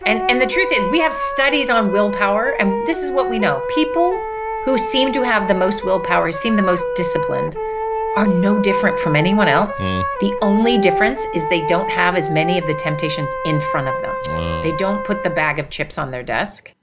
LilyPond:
\new Staff \with { instrumentName = "flute" } { \time 4/4 \tempo 4 = 124 fis'4 b'4 cis''4 b'4~ | b'4 ais'4 fis'4 b'4~ | b'8 a'2.~ a'8 | b'4 cis''4 b'4. a'8~ |
a'4 b'2 a'4 | cis''4 b'8 a'8 g'4 a'4~ | a'4 g'4 c''2~ | c''1 | }